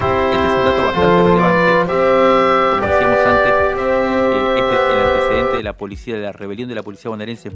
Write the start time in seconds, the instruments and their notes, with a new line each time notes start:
0.00 double bass C4, trombone E4, horn G4, oboe C5
0.93 double bass F3, trombone F4, horn A4
1.37 horn B4, oboe D5
1.85 double bass C4, trombone G4, horn C5, oboe E5
2.80 double bass B3, horn D5, oboe D5
3.74 double bass C4, horn C5, oboe E5
4.68 double bass B3